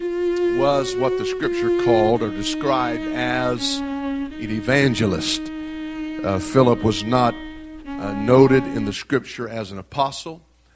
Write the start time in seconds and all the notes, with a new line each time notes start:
0.00 F4
0.69 F#4
1.41 F4
2.13 D#4
3.57 C#4
4.31 D#4
7.84 C#4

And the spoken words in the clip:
was what the scripture called or described as an evangelist. Uh, Philip was not uh, noted in the scripture as an apostle,